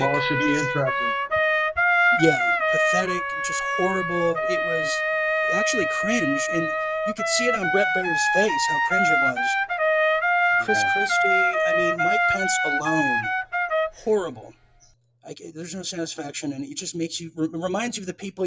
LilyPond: \new Staff \with { instrumentName = "trumpet" } { \time 4/4 \tempo 4 = 138 b'2 cis''4 dis''4 | f''4 fis''8 f''8 dis''4 cis''4~ | cis''2 dis''2~ | dis''1~ |
dis''8 e''4 fis''4 gis''4 ais''8~ | ais''8 f''4 g''8. f''16 dis''4 f''8~ | f''8 g''4 f''4 dis''4 f''8~ | f''8 fis''4 gis''4 fis''8 f''8 dis''8 | }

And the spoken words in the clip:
Tomorrow should be interesting. Yeah, pathetic, just horrible. It was actually cringe, and you could see it on Bret Baier's face how cringe it was. Chris Yeah. Christie. I mean, Mike Pence alone, horrible. Like, there's no satisfaction, and it just makes you re- reminds you of the people